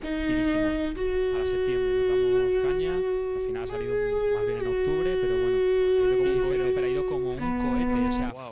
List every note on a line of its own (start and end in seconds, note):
0.03 0.95 D#4
0.95 3.69 F#4
3.69 4.60 G#4
4.60 7.37 F#4
7.38 8.30 B3